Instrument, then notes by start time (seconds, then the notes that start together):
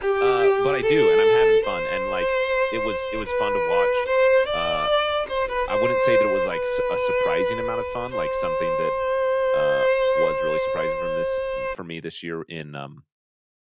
violin
0.01 G4
0.82 A4
1.62 C5
3.25 B4
4.05 C5
4.45 D5
5.28 C5
5.48 B4
5.68 C5
6.49 B4
8.10 C5